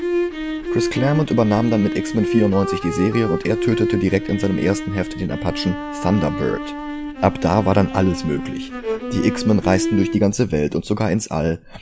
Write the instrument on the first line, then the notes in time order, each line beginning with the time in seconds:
viola
0.00 F4
0.31 D#4
0.65 F4
0.94 D4
1.26 D#4
2.18 F4
2.52 G4
2.81 G#4
3.12 G4
3.44 F4
4.05 D#4
5.29 D4
7.14 C4
8.69 B3
8.83 A3
8.99 B3
9.63 E4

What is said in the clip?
Chris Claremont übernahm dann mit X-Men 94 die Serie und er tötete direkt in seinem ersten Heft den Apachen Thunderbird. Ab da war dann alles möglich. Die X-Men reisten durch die ganze Welt und sogar ins All.